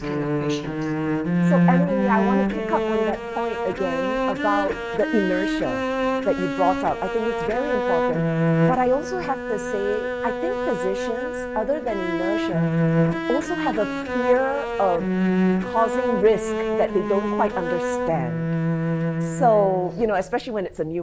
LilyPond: \new Staff \with { instrumentName = "cello" } { \time 4/4 \tempo 4 = 96 d4 dis4 f4 g4 | a4 ais4 c'4 d'8 ais8 | dis'4 c'4 cis'4 ais4 | b4 e4 b2~ |
b2. e'4 | e4 e'8 dis'8 cis'8 b8 ais4 | fis4 b4 a4 gis4 | b4 e2. | }